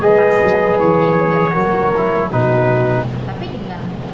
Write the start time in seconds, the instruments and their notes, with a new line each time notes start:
0.00 tuba G#3, trombone G#4, horn B4, trumpet D#5
0.42 tuba F#3
0.78 tuba E3, trumpet C#5
1.52 tuba F#3, trombone F#4, horn A#4
1.96 trombone E4
2.30 tuba B2, trombone D#4, horn F#4, trumpet B4